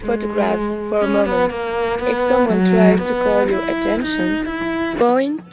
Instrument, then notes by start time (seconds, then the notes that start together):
cello
0.02 G#3
1.00 C#4
1.25 B3
1.50 A#3
1.99 B3
2.49 F#3
2.97 B3
3.50 E4
4.01 D#4
4.45 E4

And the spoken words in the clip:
photographs for a moment. If someone tries to call your attention, point